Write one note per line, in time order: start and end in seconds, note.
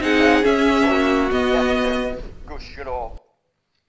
0.00 0.43 C4
0.00 0.43 D#4
0.00 0.88 G#4
0.00 0.44 F#5
0.43 1.29 C#4
0.43 0.87 C#4
0.43 1.30 E5
0.87 1.30 A#3
0.87 2.18 F#4
1.31 2.18 B3
1.31 2.18 D#5